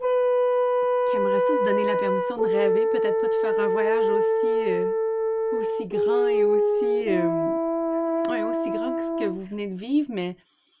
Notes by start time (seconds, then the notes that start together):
0.00 B4
2.37 A4
5.91 G#4
7.05 E4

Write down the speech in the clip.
qui aimerait ça se donner la permission de rêver, peut-être pas de faire un voyage aussi, euh, aussi grand et aussi, euh, ouais, aussi grand que ce que vous venez de vivre, mais